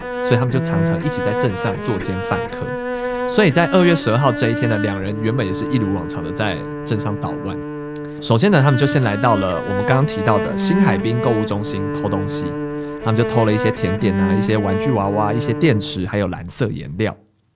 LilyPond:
\new Staff \with { instrumentName = "cello" } { \time 4/4 \tempo 4 = 120 b4 e4 b4 ais8 gis8 | ais4 b2 cis'4 | d'2 d2~ | d1~ |
d4 d'4 cis'4 b4 | a4 g4 a4 d4~ | d2 a4 b8 a8 | g4 a4 d2 | }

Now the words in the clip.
所以他们就常常一起在镇上作奸犯科。所以在二月十二号这一天呢，两人原本也是一如往常的在镇上捣乱。首先呢，他们就先来到了我们刚刚提到的新海滨购物中心偷东西。他们就偷了一些甜点啊，一些玩具娃娃，一些电池，还有蓝色颜料。